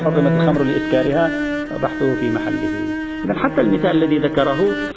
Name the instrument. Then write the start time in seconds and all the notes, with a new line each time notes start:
cello
0.00 E3
0.55 D#4
1.12 D4
1.66 D#4
3.28 D#3
4.40 D#4
4.67 D4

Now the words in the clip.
حرمة الخمر لإسكارها بحثه في محله. إذا حتى المثال الذي ذكره